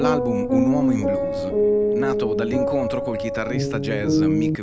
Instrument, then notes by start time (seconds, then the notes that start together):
tuba
0.00 B3
0.48 C4
1.01 C#4
1.50 G#3
2.52 C#4
3.52 C#3
4.03 D#3